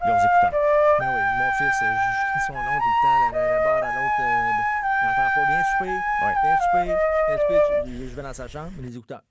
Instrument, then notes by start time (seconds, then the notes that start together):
flute
0.00 F5
0.52 D5
0.99 G5
2.54 G#5
2.79 A#5
3.31 D#5
3.82 G#5
4.82 G5
5.85 G#5
6.35 G5
6.60 F5
6.85 D#5
7.36 D5